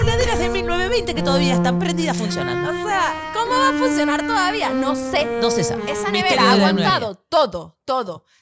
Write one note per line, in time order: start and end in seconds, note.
0.01 1.15 A#3
1.15 2.29 F3
2.29 2.87 F4
2.88 3.46 D#4
3.48 4.60 D4
4.60 5.18 C4
5.20 5.77 A#3
5.77 6.35 G#3
6.36 6.90 G3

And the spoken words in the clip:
heladeras de 1920 que todavía están prendidas funcionando. O sea, ¿cómo va a funcionar todavía? No sé. No se sabe. Esa Misterio nevera ha la nueva aguantado todo, todo.